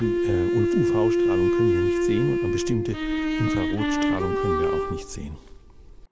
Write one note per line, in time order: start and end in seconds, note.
0.00 2.93 F4
2.93 3.77 D#4
3.78 4.18 D4
4.18 5.02 G4